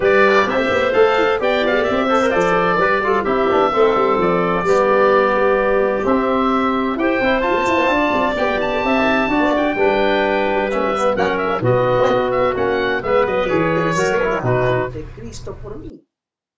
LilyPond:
<<
  \new Staff \with { instrumentName = "oboe" } { \time 4/4 \tempo 4 = 129 d''4 e''4 f''4 g''8 f''8 | e''4 d''2 e''4~ | e''4 d''2.~ | d''4 e''2 g''4 |
a''2 g''8 a''4.~ | a''8 g''2~ g''8 e''4 | fis''8 e''8 dis''4. e''8 fis''4 | e''8 dis''8 cis''2 b'4 | }
  \new Staff \with { instrumentName = "clarinet" } { \time 4/4 b'4 c''2 d''4~ | d''8 c''4. b'8 a'8 g'4 | a'2 g'2~ | g'2. c''4~ |
c''4 d''2 e''4 | d''4 b'2. | ais'4 fis'2. | b'2 ais'4 fis'4 | }
  \new Staff \with { instrumentName = "trombone" } { \time 4/4 g'2 a'4 g'4~ | g'8 a'16 ais'16 a'4 g'8 f'8 e'8 d'8 | c'2 b2~ | b4 c'2 g'8 e'8 |
f'2 g'2 | fis'4 d'2 cis'8 b8 | cis'4 b2 cis'4 | b4 gis'4 fis'8 e'8 dis'4 | }
  \new Staff \with { instrumentName = "tuba" } { \time 4/4 g4 c'8 b8 a4 b4 | c'4 f4 g4 c'8 b8 | a8 g8 f4 g2~ | g4 c'2 e'8 c'8 |
f'8 e'8 d'8 c'8 b4 c'4 | d'4 g2. | fis4 b,4 b4 ais4 | gis8 fis8 e4 fis4 b,4 | }
>>